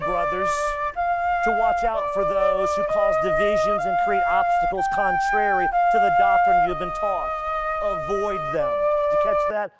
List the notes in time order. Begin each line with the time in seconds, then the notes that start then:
0.00 D5
0.95 F5
1.93 D5
2.87 D#5
3.77 F5
4.77 G5
5.71 F5
6.67 D#5
8.58 D5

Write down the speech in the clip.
brothers, to watch out for those who cause divisions and create obstacles contrary to the doctrine you have been taught. Avoid them. Did you catch that?